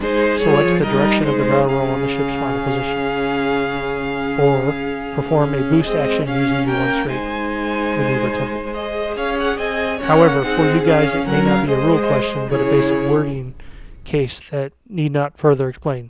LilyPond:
<<
  \new Staff \with { instrumentName = "violin" } { \time 4/4 \tempo 4 = 144 c''4 cis''4 dis''4 c''4 | f''1~ | f''1~ | f''2 dis''4 f''4 |
g''4 gis''2.~ | gis''4 dis''4 f''8 fis''8 gis''4 | fis''2 f''4 fis''8 f''8 | dis''2 cis''2 | }
  \new Staff \with { instrumentName = "violin" } { \time 4/4 gis'2 ais'4 gis'4~ | gis'1~ | gis'1~ | gis'1 |
ais'4 c''2.~ | c''2 cis''4 dis''4 | cis''4 gis'2 ais'4 | c''2 gis'2 | }
  \new Staff \with { instrumentName = "viola" } { \time 4/4 dis'4 f'4 dis'2 | cis'1~ | cis'1~ | cis'2 gis4 cis'4~ |
cis'4 dis'2.~ | dis'4 gis'2. | cis'4 dis'4 cis'2 | gis'2 e'2 | }
  \new Staff \with { instrumentName = "cello" } { \time 4/4 gis4 g8 f8 g4 gis4 | cis1~ | cis1~ | cis4 cis'4 c'4 cis'4 |
ais4 gis2.~ | gis2 cis'4 c'4 | ais4 c'4 cis'4 fis4 | gis2 cis2 | }
>>